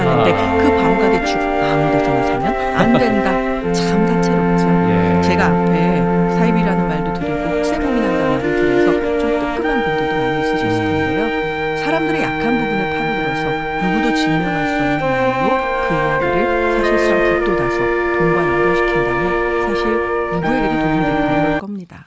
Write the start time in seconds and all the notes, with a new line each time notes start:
0.00 A3 C4 A4 F5
1.21 A#3 D4 G4
2.40 C4 E5
3.60 F3 A4 F5
7.19 A#3 D4 A#4
7.81 C4 D#4
8.40 D4 F4
9.01 A#3 D4
9.61 D#4 G5
11.42 D#3
13.79 D#4
14.43 D4
15.00 C4 C5
15.60 A#3
16.20 A3 F4 F5
16.82 D#5
17.39 A#3 A#4 D5
20.41 D#3 D#4 G5
21.01 D4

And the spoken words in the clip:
하는데 그 밤과 대추 아무 데서나 사면 안 된다. 참 다채롭죠. 예. 제가 앞에 사입이라는 말도 드리고 혹세무미 난다는 말을 드려서 좀 뜨끔한 분들도 많이 있으셨을 음. 텐데요. 사람들의 약한 부분을 파고들어서 누구도 증명할 수 없는 말로 그 이야기를 사실상 북돋아서 돈과 연결시킨다면 사실 누구에게도 도움이 되긴 어려울 겁니다.